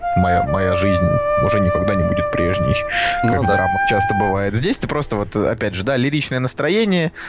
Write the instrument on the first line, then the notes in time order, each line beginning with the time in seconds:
flute
0.00 F5
0.46 D5
2.90 F5
3.41 G5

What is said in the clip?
моя, моя жизнь уже никогда не будет прежней, как ну, в да. драмах часто бывает. Здесь ты просто вот, опять же, да, лиричное настроение,